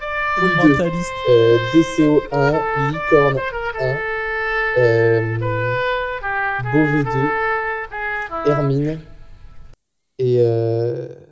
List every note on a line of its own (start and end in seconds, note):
0.00 0.83 D5
0.83 2.28 C5
2.31 2.51 A#4
2.51 2.92 A4
2.92 3.34 D5
3.36 3.52 C5
3.52 3.72 A#4
3.73 5.38 A4
5.40 6.21 B4
6.21 6.63 G4
6.64 7.04 G#4
7.04 7.87 A4
7.90 8.29 G#4
8.29 8.71 E4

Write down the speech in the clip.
poule 2. mentaliste. Euh, DCO 1, Licorne 1, euh, Beauvais 2, Hermine et, euh,